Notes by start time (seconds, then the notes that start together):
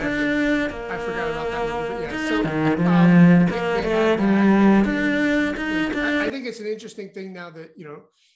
0.00 D4
0.69 A#3
2.10 D#4
2.44 D#3
2.77 F3
3.49 A#3
3.83 A3
4.18 G3
4.85 D4
5.56 D#4
5.93 D4